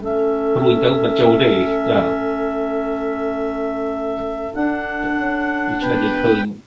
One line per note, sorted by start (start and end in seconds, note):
0.00 4.52 A3
0.00 4.52 C#4
0.00 5.81 A4
0.00 4.54 E5
4.54 6.45 D4
4.54 5.16 D4
4.54 5.82 F#5
5.16 5.81 C#4
5.81 6.45 B3
5.81 6.45 B4
5.81 6.45 G5